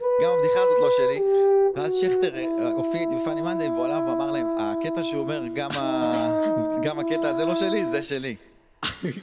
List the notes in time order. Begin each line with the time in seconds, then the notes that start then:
0.00 B4
1.15 G4
1.74 F#4
2.32 E4
5.77 D#4
6.91 E4